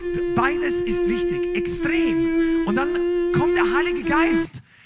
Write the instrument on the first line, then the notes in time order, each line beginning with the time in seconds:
viola
0.00 F4
1.79 E4
2.67 F4
4.03 E4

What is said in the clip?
Beides ist wichtig, extrem. Und dann kommt der Heilige Geist